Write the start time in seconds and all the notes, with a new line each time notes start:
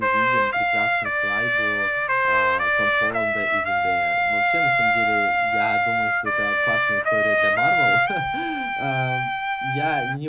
0.01 C5
0.52 F5
1.04 D5
2.08 C5
2.59 D5
3.13 E5
3.65 F5
6.25 D5
7.04 D#5
7.57 F5
8.07 G5